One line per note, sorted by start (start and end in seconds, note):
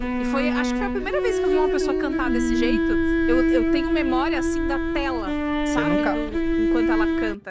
0.00 1.05 B3
1.07 2.10 F#4
2.10 5.25 E4
5.25 6.30 D4
6.32 7.34 E4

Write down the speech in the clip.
E foi, acho que foi a primeira vez que eu vi uma pessoa cantar desse jeito. Eu, eu tenho memória, assim, da tela, sabe? nunca- Do, enquanto ela canta.